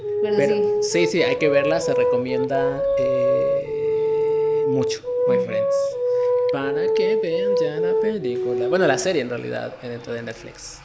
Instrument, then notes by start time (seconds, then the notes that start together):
horn
0.00 G#4
0.90 A4
1.16 B4
1.38 C#5
1.80 B4
2.27 A4
2.51 B4
2.73 C#5
3.64 A4
5.03 B4
5.46 C#5
5.91 B4
6.60 A4
7.29 B4
7.73 A4
8.18 F#4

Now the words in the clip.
Pero, Pero sí. sí, sí, hay que verla, se recomienda eh, mucho, my friends. Para que vean ya la película. Bueno, la serie en realidad, dentro de Netflix.